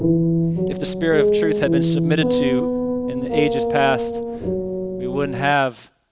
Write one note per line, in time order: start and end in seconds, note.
0.00 0.55 E3
0.55 1.10 F#3
1.10 1.64 G#3
1.64 2.20 E3
2.21 3.29 B3
3.29 4.40 A#3
4.44 5.53 F#3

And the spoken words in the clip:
If the spirit of truth had been submitted to in the ages past, we wouldn't have